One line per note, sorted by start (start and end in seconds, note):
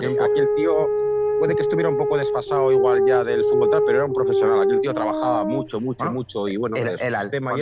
0.00 2.43 G#4
2.46 3.25 G4
3.25 4.06 G#4
4.07 4.86 G4
4.86 5.67 D#4